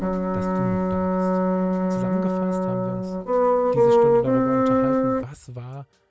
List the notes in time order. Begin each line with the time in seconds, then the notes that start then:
0.00 F#3
3.25 B3
3.74 A#3
4.23 C4